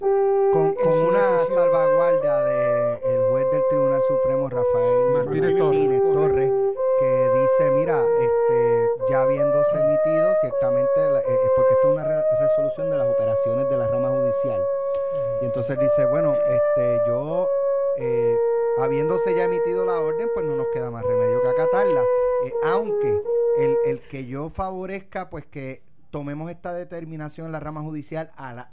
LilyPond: \new Staff \with { instrumentName = "horn" } { \time 4/4 \tempo 4 = 80 g'4 b'4 c''4 d''4 | c''2 b'4 g'4~ | g'4 c''4. ais'4. | c''8 d''8 dis''4 cis''4 c''4 |
dis''4 cis''2.~ | cis''4 d''2 cis''4 | ais'1 | b'2 ais'8 gis'8 ais'4 | }